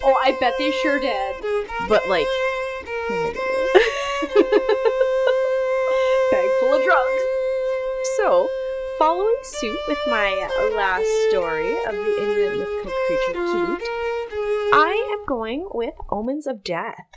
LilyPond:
\new Staff \with { instrumentName = "violin" } { \time 4/4 \tempo 4 = 126 c''2. gis'8 ais'8 | c''2 ais'4 c''4 | cis''4 c''2.~ | c''1~ |
c''1 | d''2 c''8 ais'8 a'4 | ais'4 gis'2 c''4 | f'4 ais'4 gis'2 | }